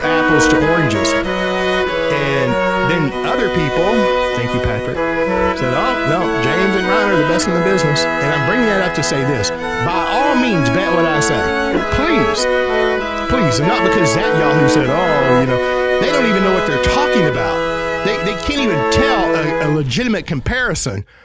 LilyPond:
<<
  \new Staff \with { instrumentName = "violin" } { \time 4/4 \tempo 4 = 97 b'4. cis''8 dis''4 cis''4~ | cis''4 dis''2. | b'4 e''4 fis''4. e''8~ | e''2.~ e''8 fis''8 |
gis''2 fis''4 e''4 | dis''4 e''4 cis''4 b'4 | e''4 dis''4 e''4 dis''4 | e''2 cis''4 b'4 | }
  \new Staff \with { instrumentName = "oboe" } { \time 4/4 fis'4 gis'8 ais'8 b'2 | ais'4 b'2. | gis'8 a'8 b'4 cis''4 b'4 | gis'2.~ gis'8 a'8 |
b'4 cis''2 b'8 cis''8 | b'2 a'8. gis'16 fis'4 | gis'4 b'2.~ | b'2 a'4. gis'8 | }
  \new Staff \with { instrumentName = "cello" } { \time 4/4 dis'4 e'4 fis'4 gis'4 | fis'1 | e'2. dis'4 | b1 |
e'2~ e'8 cis'8 gis'4 | fis'4 e'2 dis'4 | b4 fis'4 gis'4 fis'4 | gis'2 e'2 | }
  \new Staff \with { instrumentName = "bassoon" } { \time 4/4 b8 ais8 gis4 fis4 e4 | fis4 b,4 b4 b,4 | e8 fis8 gis4 a4 b4 | e1 |
e'8 dis'8 cis'8 b8 a4 gis8 a8 | b8 a8 gis8 e8 a2 | gis8 e8 b4 e8 gis8 b4 | e2 a4 e4 | }
>>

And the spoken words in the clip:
apples to oranges. And then other people, thank you, Patrick, said, Oh, no, James and Ryan are the best in the business. And I'm bringing that up to say this by all means, vet what I say. Please. Please, and not because that Yahoo said, "Oh, you know," they don't even know what they're talking about. They they can't even tell a, a legitimate comparison.